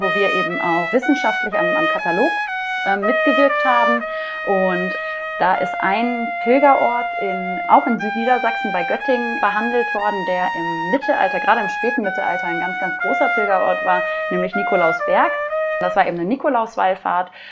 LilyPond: \new Staff \with { instrumentName = "trumpet" } { \time 4/4 \tempo 4 = 120 dis''4 e''4 fis''4 dis''4 | gis''4 fis''4 dis''4 d''4 | dis''2. f''4~ | f''1 |
g''2 gis''2 | ais''2 gis''2 | fis''2 f''4 dis''4~ | dis''4 f''4 d''4 dis''4 | }